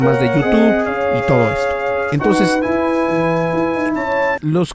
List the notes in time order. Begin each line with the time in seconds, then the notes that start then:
0.00 A#3 A#4 C#5 F#5
0.40 C4 G#4 D#5
0.85 C#4 C#5 F5
2.19 D#4 F#4 B4 F#5
2.61 E4 G#5
3.08 E3
3.53 E4
3.74 D#4
3.95 C#4 C#5 A5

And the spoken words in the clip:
más de YouTube y todo esto. Entonces, los